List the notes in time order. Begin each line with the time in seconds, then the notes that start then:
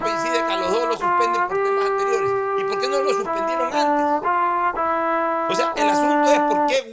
0.00 E4
1.00 F4
1.50 G4
3.25 E4
3.72 D4
4.24 F4
4.75 E4
5.76 D4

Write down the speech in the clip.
coincide que a los dos los suspenden por temas anteriores. ¿Y por qué no los suspendieron antes? O sea, el asunto es por qué